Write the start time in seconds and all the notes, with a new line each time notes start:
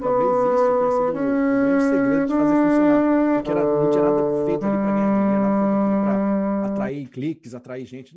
0.00 B3
1.13 C#4
2.28 D4
3.44 D3
4.60 G3